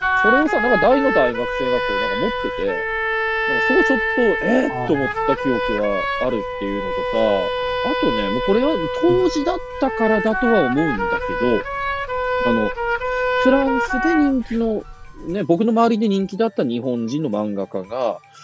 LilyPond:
\new Staff \with { instrumentName = "oboe" } { \time 4/4 \tempo 4 = 134 fis'4 gis'4 a'4 b'4~ | b'2 a'2~ | a'2. gis'8 a'8 | b'4 cis''4 b'2~ |
b'1~ | b'2 a'4 fis'4 | gis'8 ais'8 b'4 cis''4 b'4~ | b'8 ais'8 b'4. ais'8 fis'4 | }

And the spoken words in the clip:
それをさ、なんか大の大学生がこう、なんか持ってて、なんかそこちょっと、えー、と思った記憶はあるっていうのとさ、あとね、もうこれは当時だったからだとは思うんだけど、あの、フランスで人気の、ね、僕の周りで人気だった日本人の漫画家が、